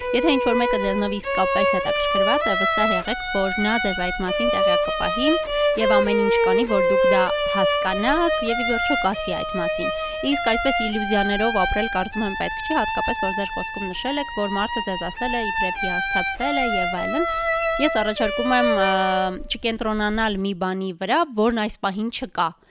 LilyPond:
\new Staff \with { instrumentName = "violin" } { \time 4/4 \tempo 4 = 99 b'2 cis''4 d''4 | e''4 fis''2 d''4 | dis''4 d''8 c''8 ais'4 c''4 | d''4 dis''4 f''4 dis''4~ |
dis''4 f''4 g''2 | a''2. ais''4~ | ais''4 a''4 g''4 f''4 | e''2 d''2 | }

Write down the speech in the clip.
Եթե ինչ որ մեկը ձեզնով իսկապես հետաքրքրված է, վստահ եղեք, որ նա ձեզ այդ մասին տեղյակ կպահի եւ ամեն ինչ կանի, որ դուք դա հասկանաք եւ ի վերջո կասի այդ մասին։ Իսկ այսպես իլյուզիաներով ապրել կարծում եմ պետք չի, հատկապես որ ձեր խոսքում նշել եք, որ մարդը ձեզ ասել է իբրև հիասթափվել է եւ այլն։ Ես առաջարկում եմ չկենտրոնանալ մի բանի վրա, որն այս պահին չկա։